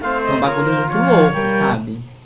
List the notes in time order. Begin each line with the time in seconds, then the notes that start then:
0.00 A3 C4 C5 F5
0.23 D#5
0.42 A#3 F4 A#4 C#5
0.64 C5
0.89 F3 C#5 F5
1.32 G3 A#3 G5